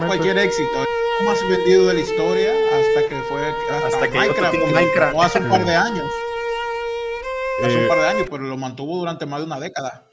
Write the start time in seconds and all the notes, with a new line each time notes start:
0.00 A#4
2.06 A4
3.11 A#4
4.11 C5
5.19 A#4
7.22 C5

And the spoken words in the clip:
No cualquier éxito, el más vendido de la historia hasta que fue hasta, Minecraft, que hace un par de años. Hace un eh, par de años, pero lo mantuvo durante más de una década.